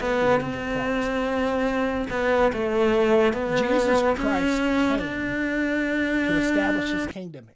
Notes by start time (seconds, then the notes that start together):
0.00 B3
0.40 C4
2.10 B3
2.52 A3
3.33 B3
4.17 C#4
4.98 D4